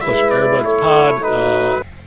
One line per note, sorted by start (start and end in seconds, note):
0.00 0.64 G#3
0.00 1.20 E4
0.00 0.63 B4
0.00 0.30 E5
0.30 0.60 D5
0.64 1.82 A3
0.64 1.24 A4
0.64 1.23 C#5
1.20 1.80 D#4
1.20 1.82 F#4
1.20 1.82 B4